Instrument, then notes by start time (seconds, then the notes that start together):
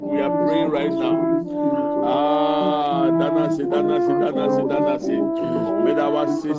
horn
0.00 D4
0.73 E4
1.44 D4
2.86 E4
3.61 F4
4.30 C4
4.64 D4
5.02 E4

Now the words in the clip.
we are praying right now. Ah, danasi, danasi, danasi, danasi. Meda wasi